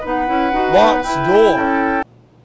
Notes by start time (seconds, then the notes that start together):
0.00 B3 D#4 B4 F#5
0.26 C#4 E4
0.52 D#4 F#4
0.75 B3 D#4
1.02 E4 G5
1.54 C#4 A4